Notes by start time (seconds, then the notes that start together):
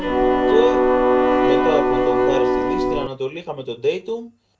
0.00 B2 D4 F#4 B4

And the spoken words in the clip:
Και μετά από τον Κάρι στη Δύση, στην Ανατολή είχαμε τον Tatum